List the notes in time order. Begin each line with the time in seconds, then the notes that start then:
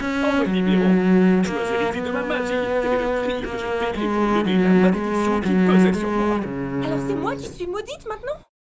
0.00 C#4
0.45 F#3
1.46 A#3
1.94 B3
3.45 A#3
3.95 G#3
4.45 F#3
4.92 G#3
5.44 F#3
5.93 G#3
6.44 C#3